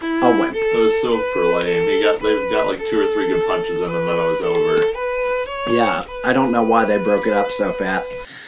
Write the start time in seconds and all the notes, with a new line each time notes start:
0.01 E4
0.53 A4
1.11 B4
1.63 A4
2.19 B4
2.78 A4
3.87 B4
4.42 A4
4.94 B4
5.45 C#5
6.07 B4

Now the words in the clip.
a wimp. It was super lame. He got they've got like two or three good punches in, and then it was over. Yeah, I don't know why they broke it up so fast.